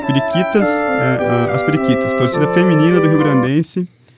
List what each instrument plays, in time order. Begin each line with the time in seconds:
0.00 tuba C#4, trombone E4, horn E5, trumpet A5
0.32 trumpet G5
0.58 tuba D4, trombone A4, horn D5, trumpet F5
0.86 tuba C4
1.17 tuba B3, trombone G4, trumpet G5
1.47 trumpet F5
1.76 tuba C4, horn C5, trumpet E5
2.31 tuba F3, trombone A4, trumpet D5
2.88 tuba G3, trombone G4, horn B4
3.18 trombone F4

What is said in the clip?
Periquitas, é, As Periquitas, torcida feminina do Rio Grandense,